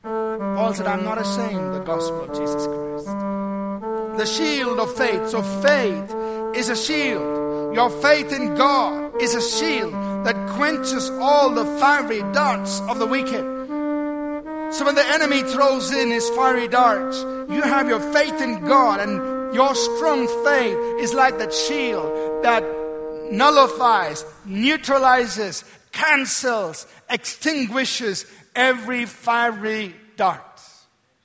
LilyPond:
\new Staff \with { instrumentName = "bassoon" } { \time 4/4 \tempo 4 = 79 a8 g8 fis8 g8 fis8 e8 d4 | g4 a4 b8 a8 g4 | a4 d2 d'4 | ais8 a8 g4 c'4 d'4 |
g4 c'4 d'4 dis'4 | c'4 ais4 c'4 d'4 | dis'8 d'8 c'4 ais2 | dis1 | }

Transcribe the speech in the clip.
Paul said, I'm not ashamed the gospel of Jesus Christ the shield of faith. So faith is a shield. Your faith in God is a shield that quenches all the fiery darts of the wicked. So when the enemy throws in his fiery darts, you have your faith in God, and your strong faith is like that shield that nullifies, neutralizes, cancels, extinguishes every fiery dart.